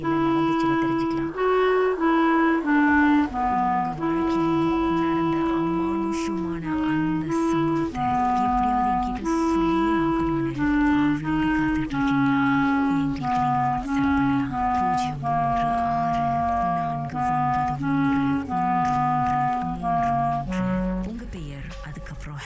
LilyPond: \new Staff \with { instrumentName = "clarinet" } { \time 4/4 \tempo 4 = 91 e'2 fis'4 e'4 | d'4 b4 e'2~ | e'2 dis'4 e'4 | b2 e'2 |
d'4 dis'4 cis'2 | b4 cis'4 b4 ais4~ | ais2 b4 cis'4 | b2 ais4 fis4 | }